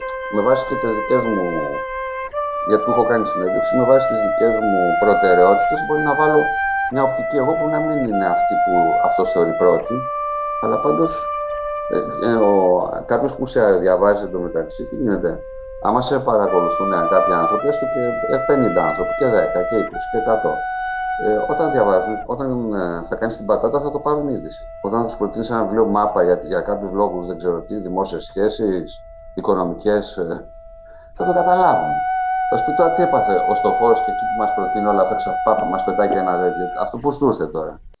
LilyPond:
\new Staff \with { instrumentName = "flute" } { \time 4/4 \tempo 4 = 52 c''2 d''4 e''4 | f''4 g''4 e''4 f''4 | e''8 d''2~ d''8 c''4~ | c''2~ c''16 d''4 e''8.~ |
e''4~ e''16 fis''2 e''8.~ | e''1~ | e''2. fis''4~ | fis''1 | }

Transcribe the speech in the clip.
με βάση και τις δικές μου, γιατί του έχω κάνει συνέντευξη, με βάση τις δικές μου προτεραιότητες μπορεί να βάλω μια οπτική εγώ που να μην είναι αυτή που αυτός θεωρεί πρώτη, αλλά πάντως ε, ε, κάποιος που σε διαβάζει εντωμεταξύ, τι γίνεται. Άμα σε παρακολουθούν κάποιοι άνθρωποι, έστω και 50 άνθρωποι, και 10, και 20, και 100, ε, όταν διαβάζουν, όταν ε, θα κάνεις την πατάτα, θα το πάρουν είδηση. Όταν τους προτείνεις ένα βιβλίο μάπα για, για κάποιους λόγους, δεν ξέρω τι, δημόσιες σχέσεις, οικονομικές, ε, θα το καταλάβουν. Θα σου πει τώρα τι έπαθε ο Στοφόρος και εκεί που μας προτείνει όλα αυτά, ξαπάπα, μας πετάει και ένα τέτοιο. Αυτό πώς του ήρθε τώρα.